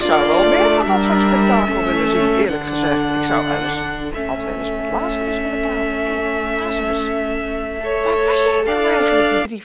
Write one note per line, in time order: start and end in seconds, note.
0.00 0.43 A#3
0.00 1.65 D4
0.00 0.82 F4
0.00 0.82 D5
0.44 0.85 A3
0.82 1.67 G3
0.82 1.65 A#4
0.82 2.46 E5
1.65 2.47 A3
1.65 2.47 C#4
1.65 7.82 A4
2.47 4.11 D3
2.47 4.13 D4
2.47 4.11 F#5
4.13 8.66 A3
4.13 7.79 C#4
4.13 8.65 E5
7.79 9.44 A4
7.79 8.65 C#5
8.65 9.46 D4
8.65 9.46 D5
8.65 9.46 F5